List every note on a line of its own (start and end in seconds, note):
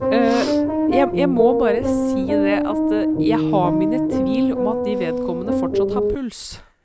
0.01 0.45 C4
0.45 0.67 D4
0.67 0.90 D#4
0.90 1.11 F4
1.11 1.34 F3
1.35 1.81 A#3
1.81 2.27 C4
2.27 2.69 D4
2.69 3.14 D#4
3.15 3.61 D#3
3.63 4.08 D#4
4.11 4.53 C4
4.53 5.44 B3
5.46 5.69 C4
5.72 5.89 G3
5.89 6.12 G#3